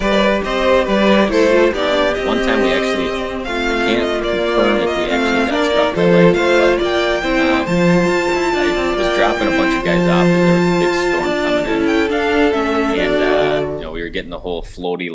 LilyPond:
<<
  \new Staff \with { instrumentName = "violin" } { \time 4/4 \tempo 4 = 139 d''4 dis''4 d''4 c''4 | d''4 dis''2. | f''4~ f''16 dis''8 d''4. dis''8 f''16~ | f''8. d''4 c''4 f''4 g''16~ |
g''4.~ g''16 a''2~ a''16~ | a''8. g''2 a''4~ a''16~ | a''2.~ a''8 g''8 | f''4 e''4 d''2 | }
  \new Staff \with { instrumentName = "violin" } { \time 4/4 b'4 c''4 b'4 a'4 | g'1 | f'1~ | f'8. ais'4 a'4 c''4 d''16~ |
d''8. c''2. d''16~ | d''4.~ d''16 c''2~ c''16~ | c''2 d''4 a'4~ | a'1 | }
  \new Staff \with { instrumentName = "viola" } { \time 4/4 g'2. e'8 f'8 | dis'8 d'8 c'2.~ | c'4.~ c'16 ais2 c'16~ | c'8. d'8 dis'8 f'2~ f'16~ |
f'8. e'4 f'2~ f'16~ | f'4.~ f'16 e'4 f'4~ f'16~ | f'2. e'4 | d'4 cis'4 fis'2 | }
  \new Staff \with { instrumentName = "cello" } { \time 4/4 g4 c'4 g4 a4 | b4 c'2. | a4.~ a16 ais2 a16~ | a8. ais4 f4 a4 ais16~ |
ais8. c'4 f4 f'8 e'8 d'16~ | d'16 c'8 ais4 c'4 f4~ f16~ | f4 f'4 d'4 cis'4 | d'4 a4 d'4 d4 | }
>>